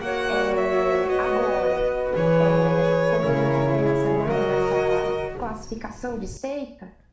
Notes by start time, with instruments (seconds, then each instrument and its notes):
0.00 double bass A#3, cello F#4, flute C#5, violin F#5
0.56 violin E5
1.06 double bass B3, violin D#5
1.60 flute B4
2.14 double bass E3, cello G#4, violin C#5
3.20 double bass C#3, cello E4, flute A#4
3.76 flute G#4
4.25 double bass F#3, cello F#4, flute A#4, violin D#5